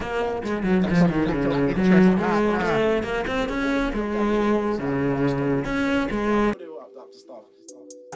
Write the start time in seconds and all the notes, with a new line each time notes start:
0.00 A#3
0.42 G#3
0.63 F#3
0.90 F3
1.08 D#3
1.31 C#3
1.76 F#3
2.17 G#3
2.61 A3
3.03 A#3
3.27 C4
3.48 C#4
3.93 G#3
4.78 C#3
5.64 C#4
6.10 G#3